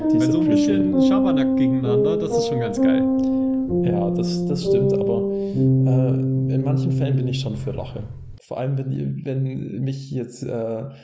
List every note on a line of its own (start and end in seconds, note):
0.00 0.45 D#4
0.45 0.91 D4
0.91 1.83 C4
1.83 2.30 G#3
2.30 2.76 A#3
2.76 3.68 C4
3.68 4.60 F3
4.63 5.53 G3
5.53 7.38 C3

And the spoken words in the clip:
Die ist Weil so ein bisschen Schabernack gegeneinander, das ist schon ganz geil. Ja, das, das stimmt, aber äh, in manchen Fällen bin ich schon für Rache. Vor allem, wenn, wenn mich jetzt, äh,